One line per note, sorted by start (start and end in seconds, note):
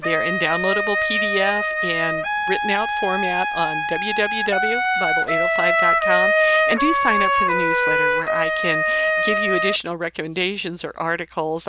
0.02 2.23 D#5
2.23 4.48 G#5
4.51 5.26 F#5
5.27 6.00 E5
6.00 6.75 D#5
6.77 7.48 C#5
7.48 8.23 B4
8.26 9.76 D#5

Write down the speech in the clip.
They're in downloadable PDF and written out format on www.bible805.com and do sign up for the newsletter where I can give you additional recommendations or articles.